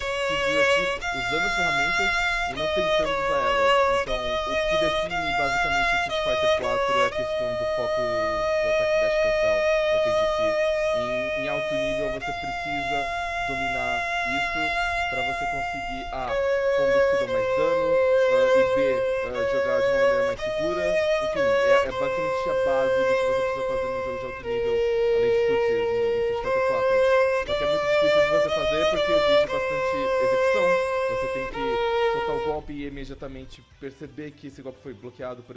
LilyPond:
\new Staff \with { instrumentName = "violin" } { \time 4/4 \tempo 4 = 59 cis''4 f''4. dis''8 cis''4 | dis''4 f''4 dis''8 cis''8 dis''4~ | dis''1 | f''1 |
cis''4 c''2 cis''4 | dis''4 cis''8 c''2~ c''8 | ais'2 c''4 d''4 | dis''8 d''8 c''2 ais'4 | }